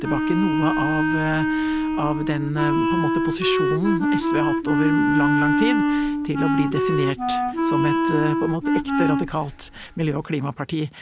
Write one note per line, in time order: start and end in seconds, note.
0.00 2.52 D#4
2.54 3.37 E4
3.37 3.79 F#4
3.80 3.99 E4
3.99 4.19 D4
4.19 4.61 E4
4.63 6.30 D4
6.30 6.71 C#4
6.71 7.13 F#4
7.16 7.53 B3
7.53 8.58 E4
8.61 8.81 D4
8.83 9.25 C#4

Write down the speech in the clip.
tilbake noe av, av den på en måte posisjonen SV har hatt over lang, lang tid, til å bli definert som et på en måte ekte radikalt miljø- og klimaparti.